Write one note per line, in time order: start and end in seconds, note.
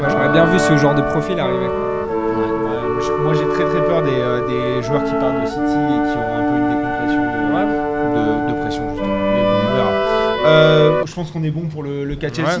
0.00 1.38 D3
0.00 1.40 A3
0.00 1.39 F#4
0.00 2.07 D5
1.38 1.72 F#3
1.38 2.09 F#4
1.38 8.96 A4
1.72 2.07 G#3
2.07 2.76 A3
2.07 2.78 E4
2.07 2.74 C#5
2.74 4.84 D3
2.74 4.84 F#4
2.74 4.81 D5
4.81 5.53 A3
4.81 5.53 C#4
4.81 5.49 E5
5.49 8.94 F#5
5.55 7.57 D4
5.55 9.67 D4
7.57 8.95 D3
8.96 10.02 G3
8.96 11.03 B4
8.96 9.66 D5
9.66 10.34 G4
9.66 10.35 E5
10.03 10.36 A3
10.34 11.03 B3
10.34 11.03 F#4
10.34 11.03 D5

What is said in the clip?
Moi, j'aurais euh, bien vu ce genre de profil arriver, quoi. ouais. Ouais, moi, j'ai- moi j'ai très très peur des, euh, des joueurs qui partent de City et qui ont un peu une décompression de, Ouais. De, de pression justement. Mais bon, Mhm. on verra. Euh, je pense qu'on est bon pour le, le cas Chelsea.